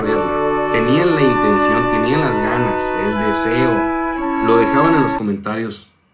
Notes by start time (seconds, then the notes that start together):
0.00 D3 F#4 A4 D5
1.05 D4 D5 A5
2.10 D#4 B4
3.11 E4 G#5
4.16 C#4 C#5 A5